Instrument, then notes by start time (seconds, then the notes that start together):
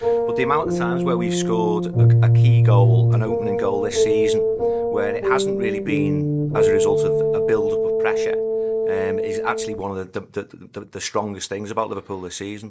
tuba
0.01 A#3
0.65 F3
1.94 A#2
3.27 A#3
3.92 A3
4.58 A#3
5.21 G3
5.85 D3
6.52 A3